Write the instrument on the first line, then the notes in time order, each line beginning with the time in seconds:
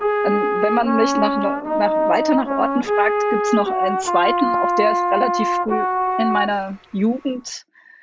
trombone
0.00 G#4
0.83 C#4
1.63 D#4
2.44 C#4
2.85 G#4
3.65 F#4
4.05 F4
5.69 F#4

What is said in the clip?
wenn man mich nach, nach, weiter nach Orten fragt, gibt es noch einen zweiten, auch der ist relativ früh in meiner Jugend,